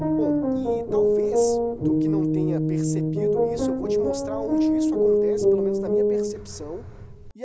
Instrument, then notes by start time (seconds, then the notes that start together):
tuba
0.00 D#4
0.20 D4
0.42 C4
0.64 A#3
0.89 G#3
1.31 A#3
1.80 D#3
3.15 G#3
3.35 A#3
3.58 C4
3.82 G#3
4.03 C#4
4.47 D#4
4.93 G#3
5.41 G3
5.86 G#3